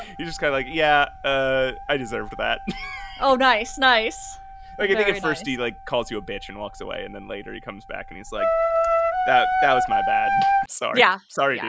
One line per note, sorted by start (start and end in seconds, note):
0.00 8.35 G5
8.36 9.11 E5
9.11 9.87 F#5
9.88 10.64 G5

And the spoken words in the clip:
he's just kind of like, yeah, uh, I deserved that. oh nice nice Like I think Very at first nice. he like calls you a bitch and walks away, and then later he comes back and he's like, "That that was my bad. Sorry, Yeah, sorry, yeah.